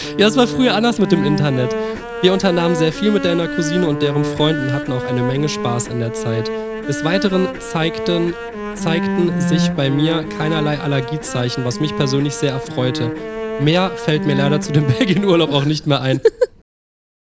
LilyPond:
\new Staff \with { instrumentName = "cello" } { \time 4/4 \tempo 4 = 123 d2 g4 a4 | ais4 b4 cis'4 d'4 | d4 d'4 b4 gis4 | a2 d'4 c'8 ais8 |
a4 ais8 gis8 g4 f4 | dis4 gis4 ais4 c'8 ais8 | gis4 ais4 dis4 a4 | ais4 g4 a4 ais4 | }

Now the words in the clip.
Ja, das war früher anders mit dem Internet. Wir unternahmen sehr viel mit deiner Cousine und deren Freunden hatten auch eine Menge Spaß in der Zeit. Des Weiteren zeigten, zeigten sich bei mir keinerlei Allergiezeichen, was mich persönlich sehr erfreute. Mehr fällt mir leider zu dem Belgien-Urlaub auch nicht mehr ein.